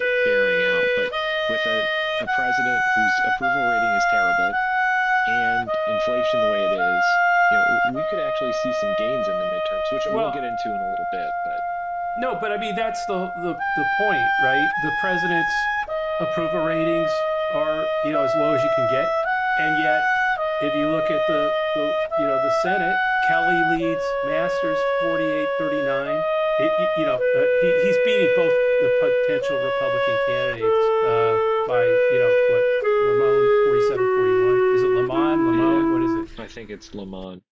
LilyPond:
\new Staff \with { instrumentName = "clarinet" } { \time 4/4 \tempo 4 = 53 b'4 dis''4 fis''4 f''4 | fis''4 dis''4 f''4 dis''4~ | dis''4 f''2. | g''4 gis''4 dis''2 |
e''4 fis''4 dis''4. e''8 | fis''4 cis''2 dis''4 | b'2 cis''4 a'4 | b'4 gis'4 fis'4 e'4 | }